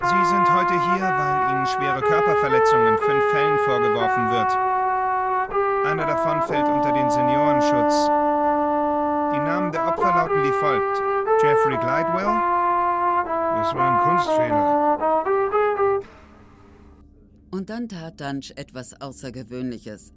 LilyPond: \new Staff \with { instrumentName = "trombone" } { \time 4/4 \tempo 4 = 120 f'2 fis'2 | gis'4 a'4 gis'2 | fis'2. g'4 | e'4 d'2.~ |
d'2.~ d'8 e'8 | f'8 g'2 a'4 e'8~ | e'8 f'2 e'4 f'8~ | f'8 dis'8 d'4 dis'8 g'8 gis'8 g'8 | }